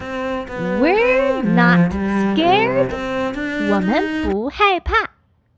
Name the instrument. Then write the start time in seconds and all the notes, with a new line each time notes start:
cello
0.00 C4
0.48 B3
0.98 C4
1.44 F3
1.90 G3
2.42 C3
2.90 C4
3.34 D4
3.82 D#4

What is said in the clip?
？We're not scared。我们不害怕。